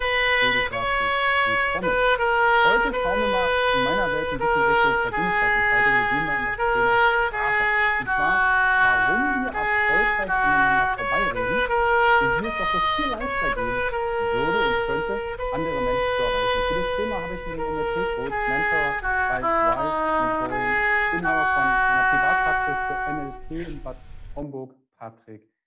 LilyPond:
\new Staff \with { instrumentName = "oboe" } { \time 4/4 \tempo 4 = 82 b'4 cis''4. b'8 ais'4 | b'2 ais'4 gis'4~ | gis'4 ais'4 gis'4 fis'4~ | fis'4 gis'4 fis'4 cis''8 b'8 |
ais'4 dis''4 cis''8 b'8 ais'4~ | ais'4 b'2. | ais'4 gis'4 fis'8 e'8 dis'4 | gis'4 fis'2. | }